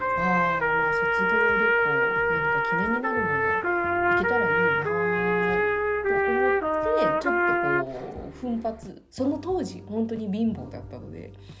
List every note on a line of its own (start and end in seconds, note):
0.00 0.60 C5
0.60 3.02 A#4
3.02 3.63 A4
3.64 4.23 F4
4.23 4.83 A#4
4.85 6.04 G#4
6.04 6.62 G4
6.62 7.22 D#4
7.25 7.85 F4